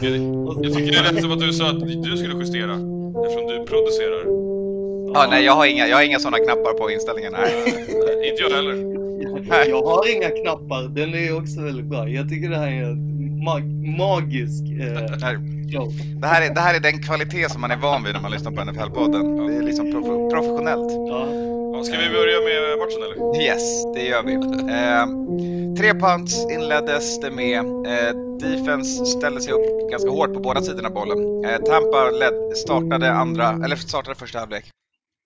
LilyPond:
\new Staff \with { instrumentName = "tuba" } { \time 4/4 \tempo 4 = 57 c8 d8 e4 f4 ais8 a8 | g4 d'4 a4 ais8 a8 | g4 a4 d2~ | d1~ |
d2 d'4 ais4~ | ais4 a4 ais4 c'4 | f4 ais4 b4 c'8 b8 | a8 g8 fis8 gis8 a4 e4 | }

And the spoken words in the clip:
Jag, jag tycker det lät som att du sa att du skulle justera, eftersom du producerar. Ja, nej, jag har inga, jag har inga sådana knappar på inställningarna här. Nej, inte jag heller. Jag har inga knappar, den är också väldigt bra. Jag tycker det här är en mag magisk eh, show. Det här, är, det här är den kvalitet som man är van vid när man lyssnar på NFL-podden. Ja. Det är liksom prof professionellt. Ja. Ja, ska vi Ehm. börja med matchen eller? Yes, det gör vi. Eh, tre punts inleddes det med. Eh, defense ställde sig upp ganska hårt på båda sidorna av bollen. Eh, Tampa led, startade, andra, eller startade första halvlek.